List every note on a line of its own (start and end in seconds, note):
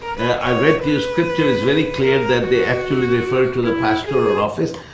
0.01 0.17 A#4
0.17 0.37 B4
0.41 0.80 C#5
0.80 2.01 B4
2.01 2.41 A#4
2.41 3.62 F#4
3.64 4.04 E4
4.05 4.45 G#4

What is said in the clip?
uh, I read to you, scripture is very clear that they actually refer to the pastoral office.